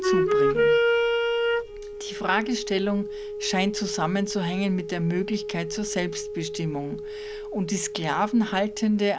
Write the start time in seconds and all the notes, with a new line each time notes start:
0.00 F#4
0.25 G#4
0.54 A#4
1.62 G#4